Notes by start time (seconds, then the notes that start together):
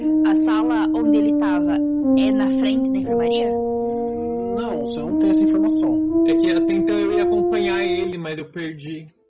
0.00 D#4
1.01 D4
2.02 C4
3.06 A#3
5.08 D#4
6.09 E4
7.10 F4